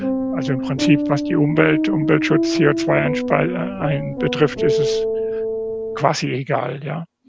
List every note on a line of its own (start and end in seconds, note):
0.00 0.76 C4
0.78 1.53 D4
1.53 2.28 D#4
2.28 3.02 E4
3.02 3.78 B3
3.80 4.17 C#4
4.17 4.55 B3
4.56 6.06 A3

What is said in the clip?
Also im Prinzip, was die Umwelt, Umweltschutz, CO2 ein betrifft, ist es quasi egal, ja.